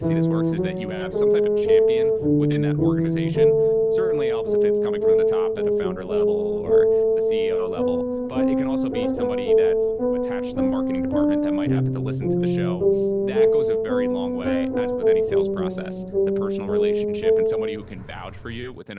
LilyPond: \new Staff \with { instrumentName = "tuba" } { \time 4/4 \tempo 4 = 108 e4 fis4 gis4 a4 | d4 e4 a2 | gis4 a4 gis8 fis8 gis4 | a2 b4 c'4 |
b16 c'16 b8 a4 b4 c'4 | d'4 c4 f4 g4 | a4 b4 c'8 b8 a8 g8 | fis4 g4 gis4 a4 | }